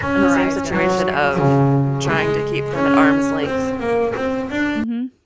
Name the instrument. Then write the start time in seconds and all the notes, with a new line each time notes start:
double bass
0.01 C#4
0.70 F#3
1.38 C#3
2.08 G#3
2.74 C#4
3.45 C4
3.79 A#3
4.15 C4
4.50 D4